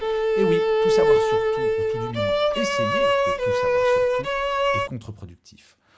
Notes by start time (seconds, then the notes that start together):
0.00 A4
2.14 D5
2.53 C#5
3.38 B4
4.23 C#5